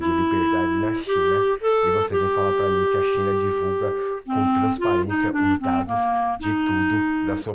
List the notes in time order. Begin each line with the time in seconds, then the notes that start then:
0.00 E4
1.05 G4
1.60 A4
2.10 G4
4.25 C4
4.78 F4
5.06 D#4
5.31 D4
5.58 C4
5.85 A#3
6.39 D#4